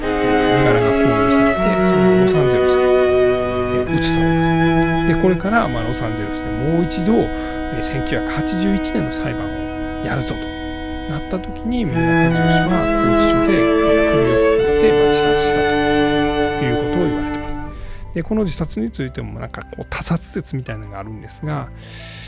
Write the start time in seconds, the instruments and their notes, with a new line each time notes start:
0.00 cello C4, viola D#4, violin G#4 F#5
0.79 viola C#4, cello C#4, violin E5
1.55 cello F#3, viola F#4, violin A#4
2.29 cello B3, violin B4 D#5
3.08 cello B2
3.86 cello E3, viola E4, violin G#5
5.39 cello B3, viola D#4, violin F#5
11.91 cello E3, viola E4, violin G#5
12.30 viola D#4, violin F#5
12.67 cello G#3, viola E4, violin E5
13.46 cello A3, violin A4 D5
14.25 violin C#5
14.58 cello D3, violin F#5
14.66 viola D4